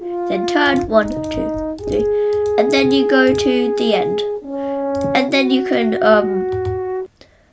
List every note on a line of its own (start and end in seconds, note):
0.00 0.88 F4
0.91 1.78 D#4
1.78 4.42 G#4
4.42 5.29 C#4
5.29 7.06 F#4